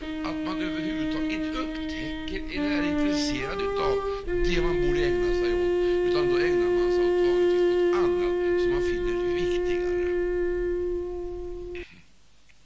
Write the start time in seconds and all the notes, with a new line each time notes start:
0.01 D#4
2.54 D4
3.39 G4
4.26 F4